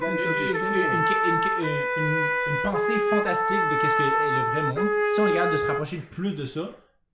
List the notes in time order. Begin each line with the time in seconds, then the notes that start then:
0.00 B4
0.53 A4
1.62 B4
2.73 G#4
3.25 A4
4.76 G#4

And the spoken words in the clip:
Gotta keep it Une, simple. une, une, une, une, une pensée fantastique de qu'est-ce que est le vrai monde. Si on est capable de se rapprocher de plus de ça,